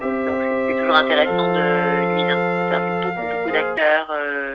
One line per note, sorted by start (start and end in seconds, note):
0.00 1.28 C4
0.00 1.25 G4
0.00 3.15 C5
0.00 1.24 E5
1.24 3.16 F3
1.24 3.14 A4
1.24 3.76 F5
3.15 3.77 A#3
3.15 3.47 A#4
3.15 3.47 D5
3.47 3.77 G#4
3.47 3.77 C5